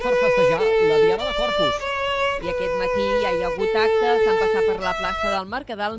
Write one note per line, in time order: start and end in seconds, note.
0.00 0.58 B4
0.58 1.18 A4
1.19 1.79 D5
1.79 2.39 C#5
2.42 3.58 B4
3.58 4.78 A4
4.81 5.39 E5